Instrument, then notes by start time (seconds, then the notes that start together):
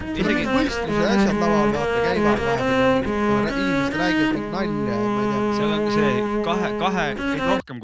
cello
0.00 D#4
0.23 D4
0.44 C4
0.67 A#3
0.88 G#3
1.08 G3
1.31 G#3
1.75 A#3
2.15 G#3
2.37 A#3
2.58 C4
3.05 G#3
3.48 C#4
3.91 D#4
4.34 G#3
7.17 C#4
7.38 C4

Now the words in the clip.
on isegi mingid võistlused ja asjad laval, vaata, käivad vahepeal ja mingid, inimesed räägivad mingit nalja ja ma ei tea. seal on see kahe, kahe, rohkem